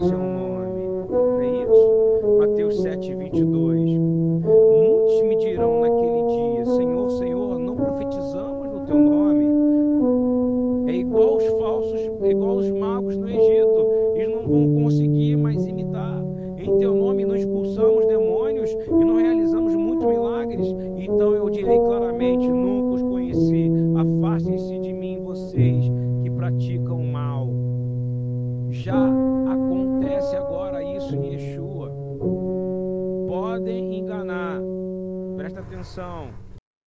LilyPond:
\new Staff \with { instrumentName = "tuba" } { \time 4/4 \tempo 4 = 54 fis4 b8 a8 gis8 fis8 e4 | a4 ais4 b4 cis'4 | d'4 b4 a4 g4 | a4 d4 fis4 g4 |
a4 e'4 ais8 fis8 gis8 ais8 | b4 e4 fis4 b,4~ | b,2 c'4 cis'4 | cis4 fis2. | }